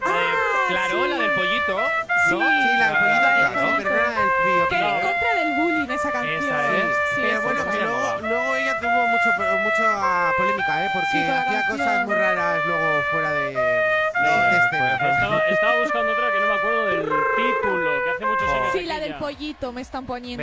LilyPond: \new Staff \with { instrumentName = "trumpet" } { \time 4/4 \tempo 4 = 102 c''2 d''4 e''8 f''8 | g''4 f''4 e''8 d''8 c''4 | f''2 d''2~ | d''2 e''4 f''4 |
e''4 c''4 g''2 | f''8 dis''8 d''2 dis''4 | f''4 g''8 f''8 dis''4 d''4~ | d''4 c''4 b'4 c''4 | }